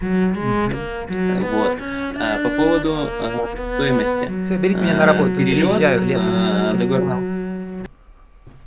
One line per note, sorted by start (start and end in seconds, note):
0.01 0.34 F#3
0.34 0.70 G#3
0.72 1.07 A#3
1.08 1.42 F#3
1.42 1.77 B3
1.79 2.14 C#4
2.14 2.85 D4
2.86 3.56 A#3
3.56 4.27 B3
4.27 7.84 F#3